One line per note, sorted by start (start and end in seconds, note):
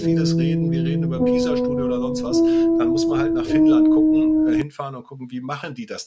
0.00 1.15 E3
1.18 2.30 B3
2.30 3.45 E4
3.48 4.62 D#4